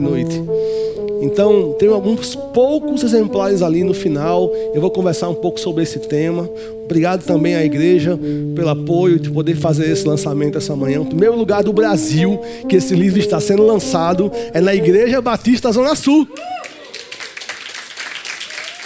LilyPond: \new Staff \with { instrumentName = "tuba" } { \time 4/4 \tempo 4 = 128 e4 a4 gis4 a4 | b4 cis'4 d'4 b4 | g4 a2.~ | a2.~ a8 d'8~ |
d'4. d2~ d8~ | d4 g2 c'4 | ais8 gis8 dis'4 ais4 c'4 | gis4 cis'8 c'8 cis'8 ais8 g8 a8 | }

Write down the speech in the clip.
noite. Então, tem alguns poucos exemplares ali no final. Eu vou conversar um pouco sobre esse tema. Obrigado também à igreja pelo apoio de poder fazer esse lançamento essa manhã. O primeiro lugar do Brasil que esse livro está sendo lançado é na Igreja Batista Zona Sul.